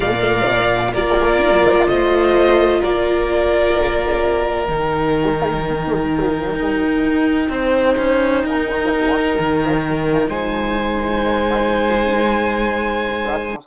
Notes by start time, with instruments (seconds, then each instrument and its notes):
0.00 cello A#2, viola A#4, violin D5 F5
0.92 cello A#3, viola F4, violin A#4 D5
1.87 cello A3, violin C5 D#5
2.80 cello A#3, violin A#4 D5
4.68 cello D#3, viola D#4, violin G5
6.55 cello D#4
7.49 cello C4, violin C5
7.97 cello C#4
8.43 cello D#4, violin A#4
9.39 cello D#3
10.28 cello G#3, violin C5 G#5